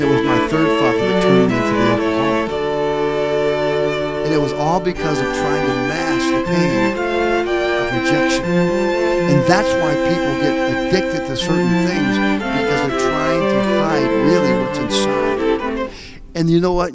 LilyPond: <<
  \new Staff \with { instrumentName = "violin" } { \time 4/4 \tempo 4 = 121 a'8 b'8 cis''4 d''4 e''8 d''8 | cis''4 d''2.~ | d''2 g''2~ | g''4 a''4 f''4 g''4~ |
g''4 a''2 g''4~ | g''2. a''4 | g''4 f''4 e''4 d''4 | c''2 b'4 a'8 b'16 c''16 | }
  \new Staff \with { instrumentName = "violin" } { \time 4/4 e'4 a'2 b'4 | a'1~ | a'2 g'2 | c''2. d''4 |
c''1~ | c''1~ | c''8 b'8 a'4 g'8 c''4 b'8 | a'2 g'2 | }
  \new Staff \with { instrumentName = "viola" } { \time 4/4 cis'8 d'8 e'4 fis'4 e'4~ | e'4 fis'2.~ | fis'2 d'2 | e'4 f'8 e'8 f'2 |
e'4 f'2 e'4~ | e'2. f'8 e'8 | d'4 c'8 d'8 e'16 f'16 g'4 f'8 | e'4 d'2 e'8 c'8 | }
  \new Staff \with { instrumentName = "cello" } { \time 4/4 a2 fis4 gis4 | a4 d2.~ | d2 b2 | c'4 f8 g8 a4 ais4 |
c'4 f8 g8 a8 f8 c'4~ | c'2. f4 | g4 a8 b8 c'4 g4 | a8 g8 fis8 d8 g8 a8 c'8 a8 | }
>>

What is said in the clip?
it was my third father that turned me into the alcoholic. And it was all because of trying to mask the pain of rejection. And that's why people get addicted to certain things because they're trying to hide really what's inside. And you know what?